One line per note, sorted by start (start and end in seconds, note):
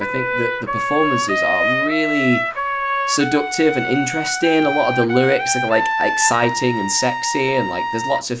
0.00 0.63 B4
0.66 1.28 C#5
1.28 1.89 D#5
1.89 2.52 E5
2.55 3.18 C#5
3.19 4.42 F#5
4.42 5.05 G5
5.08 5.38 F#5
5.38 5.70 G5
5.70 6.32 A5
6.32 8.21 A#5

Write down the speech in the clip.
I think that the performances are really seductive and interesting. A lot of the lyrics are like exciting and sexy, and like there's lots of